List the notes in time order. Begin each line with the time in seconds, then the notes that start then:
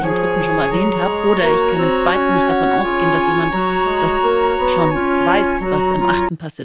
0.00 F3 G#4 C#5 G#5
0.70 F#3 A#5
1.06 G#3
1.40 A#3 F#4
1.77 C4
2.11 C#4 G#5
2.47 F#5
2.80 C#3 F4 G#5
3.51 F#3 F#4 A#5
3.84 G#3
4.22 A#3
4.57 B3
4.90 C#4 F4 G#5
5.59 F#3 F#4 A#5
5.97 F4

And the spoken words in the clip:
ich im dritten schon mal erwähnt habe, oder ich kann im zweiten nicht davon ausgehen, dass jemand das schon weiß, was im achten